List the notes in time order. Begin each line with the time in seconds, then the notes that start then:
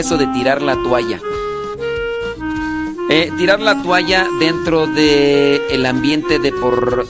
0.00 C4
0.57 F4
1.20 G#4
1.77 A#4
2.36 D#4
2.94 F4
3.25 D#4
3.57 C#4
3.85 D#4
4.13 F4
4.75 D#4
5.30 A#4
5.87 D#4
6.21 F4
6.47 F#4